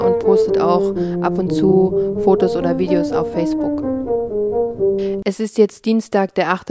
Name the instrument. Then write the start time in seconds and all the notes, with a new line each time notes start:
tuba
0.00 A#3
0.23 A3
0.47 G3
0.95 F3
1.47 D#3
1.67 F3
1.90 G3
2.14 G#3
2.37 A#3
2.60 C4
2.87 D4
3.10 A#3
3.34 D#4
3.58 D4
3.82 C4
4.06 A#3
4.29 G#3
4.52 A#3
4.78 G3